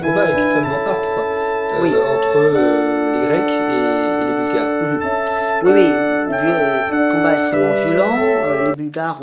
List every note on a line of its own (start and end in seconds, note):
0.00 0.33 E4
0.00 1.89 E4
0.00 0.62 B4
0.00 0.63 G#5
0.34 0.65 D4
0.63 1.89 C#4
0.63 1.90 A4
0.63 2.51 A5
1.89 2.51 A3
1.89 7.51 A4
1.89 2.52 C#5
2.51 5.01 D4
2.51 5.02 D5
2.51 5.00 F#5
5.00 5.65 C#4
5.00 5.64 E5
5.00 5.62 A5
5.64 6.27 D4
5.64 6.26 D5
5.64 6.27 F#5
6.26 6.89 C#4
6.26 6.88 E5
6.26 6.91 G5
6.89 7.52 D4
6.89 8.14 D5
6.89 7.52 F#5
7.51 8.14 G3
7.51 8.14 B4
7.51 8.74 E5
8.14 8.74 A3
8.14 8.46 A4
8.14 8.74 C#5
8.46 8.74 G4